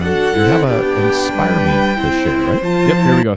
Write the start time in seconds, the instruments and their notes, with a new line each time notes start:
0.00 cello D4, viola F#4, violin A4 F#5
0.34 cello C4, viola E4
0.66 cello B3, viola D4, violin G4 G5
1.31 cello G3, violin B4
1.95 cello C4, viola E4, violin C5
2.61 cello F3, viola F4, violin A5
2.98 viola E4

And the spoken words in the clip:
And we have a inspire me to share, right? Yep, here we go.